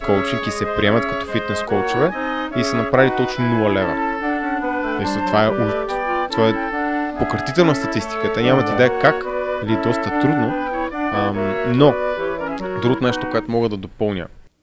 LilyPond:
<<
  \new Staff \with { instrumentName = "flute" } { \time 4/4 \tempo 4 = 143 e''4 dis''4 e''4 dis''4 | fis''4 gis''4 e''4 fis''4 | gis''4 a''4 fis''4. g''16 fis''16 | a''4 d''4 g''4 a''8 g''8 |
fis''4 e''2. | fis''2 d''4 e''4 | fis''4 g''4 fis''4 e''4 | d''4 cis''8 d''16 e''16 cis''4 b'4 | }
  \new Staff \with { instrumentName = "oboe" } { \time 4/4 cis''4. c''8 cis''4 c''4 | cis''4 dis''4 cis''4 b'4~ | b'4 a'2 b'4 | c''4 b'4 d''4 a'4~ |
a'4 gis'4 a'4 cis''4 | d''4 cis''4 b'4 a'4~ | a'4 b'8 cis''8 d''4 cis''4 | b'4. ais'16 gis'16 ais'4 fis'4 | }
  \new Staff \with { instrumentName = "clarinet" } { \time 4/4 gis'1 | fis'8 e'8 dis'4 gis'4 fis'4 | e'2 d'2~ | d'4 g'4. f'8 e'4 |
d'4 b4 cis'8 e'8 a'4~ | a'4 fis'2 e'4 | d'4. e'8 d'8 e'8 fis'4~ | fis'4 g'8 cis'8 fis'8 e'8 dis'4 | }
  \new Staff \with { instrumentName = "bassoon" } { \time 4/4 cis'4 gis4 cis'4 gis4 | ais4 c'4 cis'4 dis'4 | e'4 cis'4 d'8 cis'8 b8 a8 | g8 fis8 g8 a8 b4 cis'4 |
d'2 cis'4 a4 | d'4 ais4 b4 cis'4 | d'4 b4 d'8 b8 ais4 | b4 e4 fis4 b,4 | }
>>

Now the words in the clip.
коучинг и се приемат като фитнес коучове и са направили точно 0 лева. И това е, това е пократителна статистика. Те нямат да. идея как, или доста трудно, ам, но другото нещо, което мога да допълня,